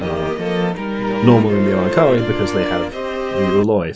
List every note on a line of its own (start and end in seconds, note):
0.00 0.36 D#3
0.00 0.74 A#3
0.00 0.39 G4
0.00 0.74 D#5
0.37 0.73 F3
0.37 0.75 A4
0.74 1.46 G3
0.74 2.19 D#4
0.74 1.47 A#4
1.46 2.19 A3
1.46 2.91 F4
1.46 2.17 C5
2.17 2.92 A#3
2.17 2.92 D4
2.17 2.89 D5
2.91 3.63 C4
2.91 3.63 G4
2.91 3.63 C5
2.91 3.63 D#5